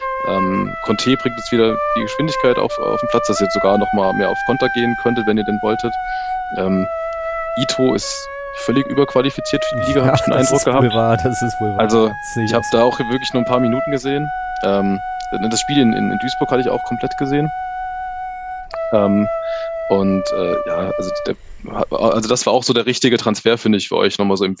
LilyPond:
\new Staff \with { instrumentName = "flute" } { \time 4/4 \tempo 4 = 90 c''4 e''4. d''8 c''4 | d''4 e''8 fis''8 g''2 | fis''2 e''2 | cis''2 dis''4 e''4 |
fis''2 gis''2 | e''4 fis''2.~ | fis''1 | e''2 d''2 | }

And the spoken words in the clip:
Ähm, Conte bringt jetzt wieder die Geschwindigkeit auf, auf den Platz, dass ihr jetzt sogar noch mal mehr auf Konter gehen könntet, wenn ihr den wolltet. Ähm, Ito ist völlig überqualifiziert für die Liga, ja, habe ich den Eindruck gehabt. Wahr, das ist wohl wahr. Also ich habe da auch wirklich nur ein paar Minuten gesehen. Ähm, Ne, das Spiel in, in, Duisburg hatte ich auch komplett gesehen. Ähm, und äh, ja, also, der, also das war auch so der richtige Transfer, finde ich, für euch nochmal so im